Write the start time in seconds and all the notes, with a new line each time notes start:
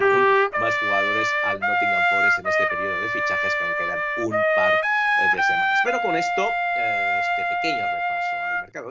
0.00 G4
0.52 D5
1.61 F5
2.44 D#5
2.68 D5
4.30 D#5
4.82 G#5
5.37 G5
5.86 F5